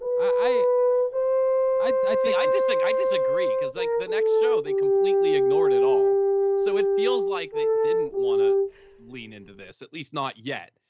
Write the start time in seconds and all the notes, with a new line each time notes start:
0.00 B4
1.12 C5
3.75 A#4
4.06 A4
4.64 G4
7.52 A4
8.12 G4